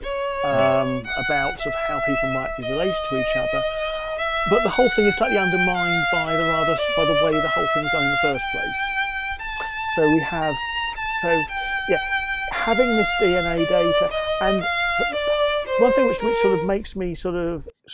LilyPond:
\new Staff \with { instrumentName = "violin" } { \time 4/4 \tempo 4 = 115 cis''2 fis''4 e''4~ | e''4 dis''2. | e''4 fis''4 g''4 f''4 | e''4 d''4 e''4 f''4 |
g''2 a''2 | ais''4 a''4 g''2 | f''2 d''4 dis''4 | f''4 d''4 c''4 ais'4 | }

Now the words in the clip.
hmm. um, about sort of how people might be related to each other. But the whole thing is slightly undermined by the rather by the way the whole thing was done in the first place. So we have so yeah, having this DNA data and one thing which which sort of makes me sort of